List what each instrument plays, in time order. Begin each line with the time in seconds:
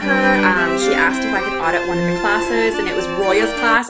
0.00 cello G3, viola D4, violin B4 G5
0.53 cello C4, viola C4, violin G4 E5
0.79 cello D4, violin F5
1.09 cello E4, violin C5 G5
1.37 cello C4, viola G4
1.62 cello F4, viola F4, violin A5
1.92 cello F3
2.15 cello F4
2.44 cello E4
2.71 cello D4, violin D5
2.95 cello C4
3.21 cello A#3, viola E4, violin G5
3.54 viola D4